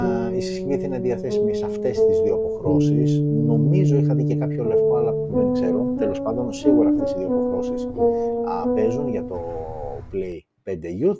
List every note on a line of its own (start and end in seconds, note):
0.00 1.28 F#3
1.28 1.94 G#3
1.95 2.61 A3
2.64 4.63 D3
4.63 5.29 A3
5.32 5.96 B3
5.96 6.62 C#4
6.62 6.96 D4
6.98 7.27 C#4
7.27 7.94 B3
7.97 8.62 A#3
8.62 9.29 B3